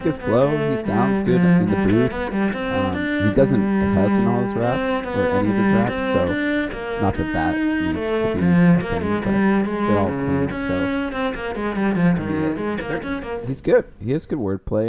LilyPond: \new Staff \with { instrumentName = "cello" } { \time 4/4 \tempo 4 = 143 c'8 b8 a4 g4 f4 | g8 a8 b8 g8 c'4 d'4 | g2. c'4 | b4 g4 c'4 d'4 |
ais4 dis'2 a4 | f4 ais8 gis8 g4 gis4 | cis4 cis'4. c'8 ais8 gis8 | g8 f8 dis4 gis8 ais8 cis'8 ais8 | }